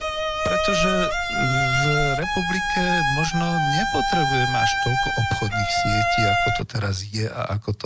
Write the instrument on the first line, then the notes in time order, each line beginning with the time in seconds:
violin
0.01 D#5
1.11 F5
2.21 G#5
3.30 G5
5.51 F5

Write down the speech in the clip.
pretože v republike možno nepotrebujeme až toľko obchodných sietí, ako to teraz je a ako